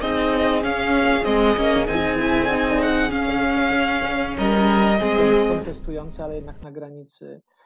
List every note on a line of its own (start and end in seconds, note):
0.00 0.63 C4
0.00 0.62 D#4
0.00 4.37 G#4
0.00 0.62 D#5
0.62 1.24 C#4
0.62 1.25 C#4
0.62 1.24 F5
1.24 1.56 G#3
1.24 1.56 C4
1.24 1.86 D#5
1.56 1.87 A#3
1.56 1.86 C#4
1.86 3.11 C4
1.86 2.17 D#4
1.86 2.80 G#5
2.18 2.50 E4
2.50 3.09 D#4
2.81 3.11 F#5
3.09 4.96 C#4
3.09 4.36 C#4
3.09 4.36 F5
4.37 5.00 G3
4.37 4.99 A#4
4.37 5.62 D#5
4.99 5.63 G#3
4.99 5.62 C4
4.99 5.61 G#4